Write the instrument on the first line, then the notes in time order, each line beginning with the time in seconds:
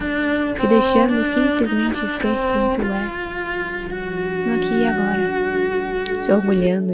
cello
0.00 D4
0.58 C4
1.08 D4
1.65 D#4
1.93 D4
2.23 C4
2.82 F4
3.90 F#4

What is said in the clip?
se deixando simplesmente ser quem tu é, no aqui e agora, se orgulhando